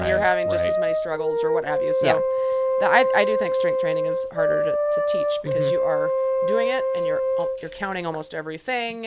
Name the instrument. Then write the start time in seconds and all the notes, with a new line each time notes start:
horn
0.00 D#5
1.10 A#4
1.65 C5
4.35 D5
5.45 C5